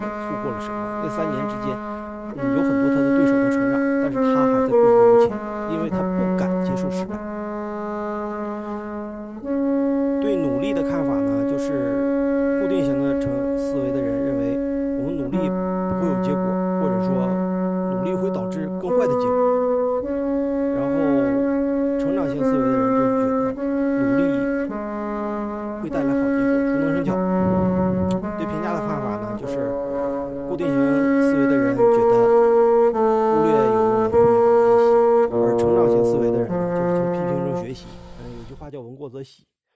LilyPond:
\new Staff \with { instrumentName = "bassoon" } { \time 4/4 \tempo 4 = 51 gis2 cis'4. c'8 | ais8 gis8 fis4 gis2 | cis'1~ | cis'4 fis2. |
b4 cis'2 c'4 | cis'4 gis4 cis'4 fis4 | gis4 cis4 cis'4 ais4 | a4 ais4 ais,4 f4 | }